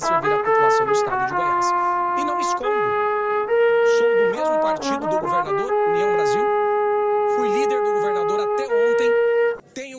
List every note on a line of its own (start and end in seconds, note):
0.02 0.22 E4
0.22 0.44 G#4
0.44 0.86 A4
0.86 1.08 G#4
1.10 1.31 F#4
1.31 2.62 F4
2.63 3.48 G#4
3.48 4.35 A#4
4.36 4.79 D#4
4.80 5.01 C#4
5.01 5.23 D#4
5.23 5.45 F4
5.46 5.68 G4
5.68 8.68 G#4
8.68 9.55 A#4